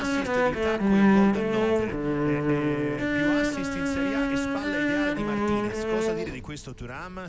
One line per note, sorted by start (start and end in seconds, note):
0.00 0.25 C#4
0.25 0.53 B3
0.54 0.79 A3
0.79 1.34 G3
1.34 1.88 A3
1.92 2.98 D3
2.98 3.52 D4
3.52 4.61 C#4
4.62 5.16 D4
5.16 5.70 G#3
5.70 6.25 A3